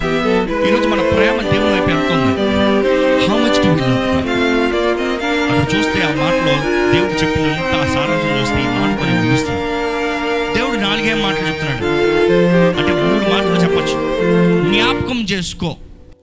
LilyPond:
<<
  \new Staff \with { instrumentName = "violin" } { \time 4/4 \tempo 4 = 127 e''4 b'4 c''4 d''4 | e''4 d''4 c''4 d''4 | dis''4 f''4 d''8 dis''8 f''4 | g''4 gis''2 g''4~ |
g''4 f''2 g''4 | f''2. g''4~ | g''4 f''4 c''4 d''4~ | d''4 c''2 ais'4 | }
  \new Staff \with { instrumentName = "violin" } { \time 4/4 g'8 a'8 b'4. a'8 g'4~ | g'1~ | g'4 f'2 ais'4~ | ais'4 c''4 ais'2 |
c''2 ais'2~ | ais'1~ | ais'4 a'4. g'8 f'4 | g'2 f'2 | }
  \new Staff \with { instrumentName = "viola" } { \time 4/4 b4 e'2 d'4~ | d'8 c'8 b4 dis'4 d'4 | c'2 ais8 c'8 d'4 | dis'2 f'4 dis'4~ |
dis'2 d'4 dis'4 | d'2. dis'4~ | dis'4 f'4. dis'8 d'8 c'8 | ais2 a4 d'4 | }
  \new Staff \with { instrumentName = "cello" } { \time 4/4 e8 fis8 gis4 a4 b4 | c'4 g4 c'4 b4 | c'4 a4 ais2 | dis'8 d'8 c'4 d'4 dis'4 |
c'4 gis4. g8 f8 dis8 | ais2. dis4~ | dis4 d8 dis8 f4 ais8 a8 | g8 f8 dis4 f4 ais,4 | }
>>